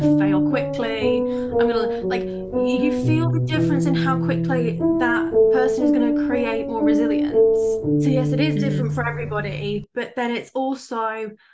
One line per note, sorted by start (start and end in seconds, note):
0.00 0.49 D4
0.49 1.00 C#4
1.01 1.51 B3
1.51 2.01 A#3
2.01 2.51 F#3
2.52 3.03 B3
3.03 3.53 B2
3.53 4.79 E3
4.79 5.30 E4
5.31 5.79 A3
5.79 6.29 D4
6.29 6.79 C#4
6.79 7.29 D4
7.32 7.82 A3
7.83 8.84 D3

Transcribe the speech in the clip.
fail quickly, I'm going to like, you mm-hmm. feel the difference in how quickly that person is going to create more resilience. So, yes, it is mm-hmm. different for everybody, but then it's also